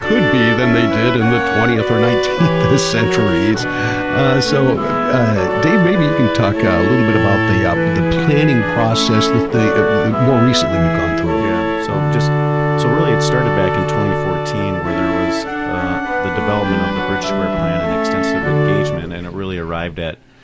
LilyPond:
<<
  \new Staff \with { instrumentName = "clarinet" } { \time 4/4 \tempo 4 = 101 d''4 e''4 fis''4 d''4 | cis''2 b'2 | e''4 d''2 cis''4~ | cis''4 b'2 a'4 |
d''4 e''2 cis''4 | d''1~ | d''4 e''4 fis''2 | g''8 fis''8 e''2 d''4 | }
  \new Staff \with { instrumentName = "oboe" } { \time 4/4 a'4. b'8 cis''4 b'4~ | b'4 ais'4 fis'2 | e'4 a'4 b'4 a'4~ | a'4. gis'16 fis'16 gis'4 e'4 |
fis'4 e'4 gis'4 a'4~ | a'1~ | a'2. b'4~ | b'2 a'2 | }
  \new Staff \with { instrumentName = "viola" } { \time 4/4 fis'4 e'4 cis'4 fis'4 | g'4 fis'8 e'8 d'4. cis'8 | b4 fis'4 e'2~ | e'2~ e'8 d'8 cis'4 |
a4 b4 e'2 | fis'1~ | fis'4 e'4 d'2~ | d'2 cis'4 fis'4 | }
  \new Staff \with { instrumentName = "double bass" } { \time 4/4 d'4 cis'4 ais4 b4 | e4 fis4 b,4 b8 a8 | gis4 fis4 gis4 a4 | a,4 e2 a4 |
fis4 gis4 e4 a4 | d1~ | d4 cis'4 d'8 cis'8 b8 a8 | g8 fis8 g8 e8 a4 d4 | }
>>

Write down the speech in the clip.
could be than they did in the 20th or 19th centuries. Yes. Uh, so, uh, Dave, maybe you can talk uh, a little bit about the the planning process that the, the more recently we've gone through. Yeah. So just so really, it started back in 2014, where there was uh, the development of the Bridge Square plan and extensive engagement, and it really arrived at